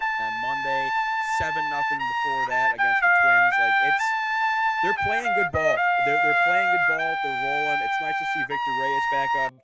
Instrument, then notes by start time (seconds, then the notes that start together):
trumpet
0.00 A5
1.99 A#5
2.50 A5
2.77 G5
3.01 F5
3.51 G5
3.99 A5
4.97 G5
5.24 F5
5.53 D#5
5.77 F5
6.98 G5
8.49 A#5